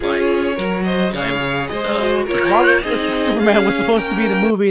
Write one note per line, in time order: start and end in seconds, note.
0.00 0.57 C#4
0.00 0.54 F4
0.00 0.55 G#4
0.00 0.83 C#5
0.55 1.12 F#3
0.55 1.12 F#4
0.55 0.83 A#4
0.83 1.12 C5
0.83 1.11 D#5
1.12 1.69 C#3
1.12 1.98 G#4
1.12 1.69 C#5
1.12 1.67 F5
1.67 2.27 G#3
1.67 2.23 C5
1.67 2.24 D#5
1.98 2.26 F#4
2.23 2.83 A#3
2.23 2.82 F4
2.23 2.80 A#4
2.23 2.82 C#5
2.82 3.38 C4
2.82 3.39 D#4
2.82 3.95 G#4
2.82 3.39 D#5
3.38 3.95 C#4
3.38 4.50 C#4
3.38 3.95 F5
3.95 4.50 A#3
3.95 4.50 A#4
3.95 4.50 G5